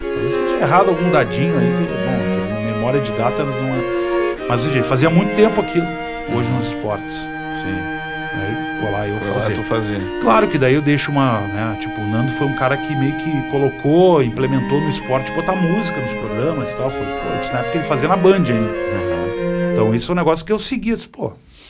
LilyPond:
<<
  \new Staff \with { instrumentName = "violin" } { \time 4/4 \tempo 4 = 96 cis''2. dis''4~ | dis''2 cis''4 dis''4 | f''2. g''4~ | g''1 |
ais''4 g''2.~ | g''2. ais''4 | gis''2 dis''4 f''4~ | f''4 dis''4 cis''4 c''4 | }
  \new Staff \with { instrumentName = "violin" } { \time 4/4 gis'4 ais'8 c''8 cis''2~ | cis''4 c''4. ais'16 gis'16 g'4 | c''4 ais'2.~ | ais'1~ |
ais'1~ | ais'1 | c''2. cis''4~ | cis''4. c''4 ais'4 a'8 | }
  \new Staff \with { instrumentName = "viola" } { \time 4/4 f'4. fis'8 gis'4 ais'4 | gis'2 f'4 dis'4~ | dis'2 d'4 dis'4~ | dis'1 |
f'4 dis'2.~ | dis'1~ | dis'2 gis'2 | ais'4. f'2~ f'8 | }
  \new Staff \with { instrumentName = "cello" } { \time 4/4 cis'8 c'8 ais4 f4 fis4 | gis2 ais4 c'8 ais8 | gis4 ais2 dis4~ | dis2. dis'4 |
d'4 dis'2.~ | dis'2. g4 | gis2. cis'8 c'8 | ais8 gis8 g8 a8 ais4 f4 | }
>>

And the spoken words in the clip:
Talvez esteja errado algum dadinho aí, que, bom, de memória de datas não é. Mas, ou seja, ele fazia muito tempo aquilo, hoje Uhum. nos esportes. Sim. Daí vou lá eu Foi fazer. lá tu fazer. Claro que daí eu deixo uma, né, tipo, o Nando foi um cara que meio que colocou, implementou no esporte, botar música nos programas e tal, foi, pô, isso na época ele fazia na Band ainda. Aham. Então isso é um negócio que eu segui, eu disse, pô,